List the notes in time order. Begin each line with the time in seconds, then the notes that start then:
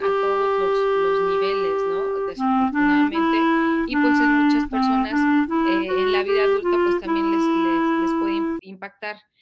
0.00 G4
2.35 C4
2.71 D4
3.10 E4
3.89 D4
4.68 C4
5.08 D4
5.46 E4
5.84 F#4
6.24 G4
6.61 F4
7.04 E4